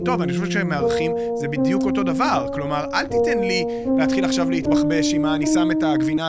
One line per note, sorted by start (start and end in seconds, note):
0.00 0.77 F3
0.79 1.55 A#3
1.55 2.32 C4
2.32 3.09 C#4
3.10 3.84 A#3
3.84 4.61 C4
4.64 5.41 D4
5.42 6.17 D#4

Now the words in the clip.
טוב, אני חושב שכשהם מארחים זה בדיוק אותו דבר. כלומר, אל תיתן לי להתחיל עכשיו להתבחבש עם אני שם את הגבינה